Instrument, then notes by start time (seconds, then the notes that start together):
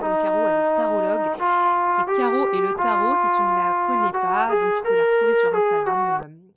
trombone
0.00 D#4
1.38 F4
2.07 G4
2.77 F4
4.13 F#4
4.48 G#4
4.84 A#4
5.53 G#4
5.85 F#4